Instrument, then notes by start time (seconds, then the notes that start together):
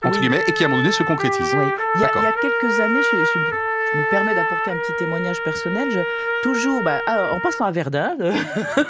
trumpet
0.02 A4
1.19 G4
1.78 A4
2.35 A#4
3.51 A4
4.70 A#4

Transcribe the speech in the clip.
entre Oui. guillemets, et qui à un moment donné se concrétise. Oui, il y, a, D'accord. il y a quelques années, je, je- je me permets d'apporter un petit témoignage personnel. Je- toujours, bah, ah, en passant à Verdun,